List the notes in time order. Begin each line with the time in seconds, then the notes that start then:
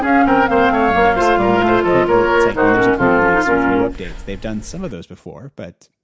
0.00 C#4 G#4 F5
0.25 C4 A#4 G5
0.45 A#3 C4 C5 F5
0.70 A3 C#5
0.91 A#3
1.15 A3 F4 C5
1.37 G3 A#4
1.62 A3 C5
1.83 F3 A4 D#5
2.06 A#3 A#4 C#5
2.54 D#3 D#4 F#4 C5
2.74 C#4 A#4
2.97 F3 C4 F4 A4
3.20 C#4
3.32 D#4
3.45 A#2 C#4 A#4